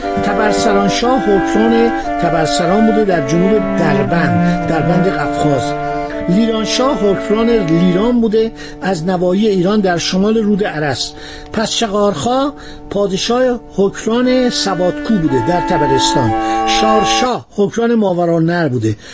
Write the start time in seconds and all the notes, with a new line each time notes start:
0.00 B3 D4 G4 F5
1.01 C#4 E4 A4 G5
2.03 D4 F5
3.05 A3 C#4 E5
3.57 G3
4.06 F3 D4 F5
4.59 E3
5.08 D3
6.09 A3 E5
7.11 C#4
8.12 D3 D4 F#5
14.24 D4
15.24 C#4 E4 A5
16.26 A3 C#5 G5